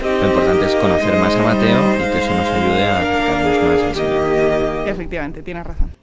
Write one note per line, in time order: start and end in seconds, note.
0.00 0.49 C4
0.00 2.97 D#4
0.00 1.01 G4
0.00 1.98 D#5
0.50 0.99 A#3
1.00 1.48 G#3
1.00 2.98 C5
1.48 1.98 G3
1.98 2.95 G#3
1.98 3.95 F5
2.95 3.94 A#3
2.95 3.95 D4
2.95 3.43 A#4
3.43 3.92 G#4
3.93 4.92 D#3
3.93 4.94 A#3
3.93 4.92 G4
3.93 4.94 D#5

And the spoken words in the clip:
Lo importante es conocer más a Mateo y que eso nos ayude a acercarnos más al Señor. Efectivamente, tienes razón.